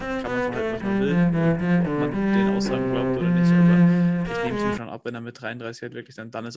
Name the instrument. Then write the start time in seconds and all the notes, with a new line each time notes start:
cello
0.00 C4
0.25 B3
0.54 A3
0.81 G3
1.08 F3
1.33 E3
1.60 F3
1.85 D3
2.12 G3
2.68 C3
3.19 F3
4.25 A#3
4.50 G#3